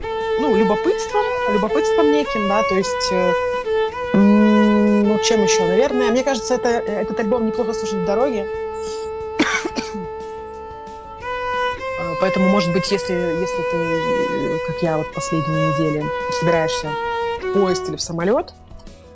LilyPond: \new Staff \with { instrumentName = "violin" } { \time 4/4 \tempo 4 = 107 a'2 b'4 a'4 | cis''4 b'4. a'8 b'4~ | b'4 a'4. gis'8 a'4~ | a'1~ |
a'1 | b'4 c''2 b'4~ | b'2. cis''4~ | cis''8 b'4. ais'4 fis'4 | }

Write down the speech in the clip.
ну, любопытством, любопытством неким, да, то есть э, ну, чем еще? Наверное, мне кажется, это, этот альбом неплохо слушать в дороге. А, поэтому, может быть, если, если ты, э, как я вот последние недели, собираешься в поезд или в самолет,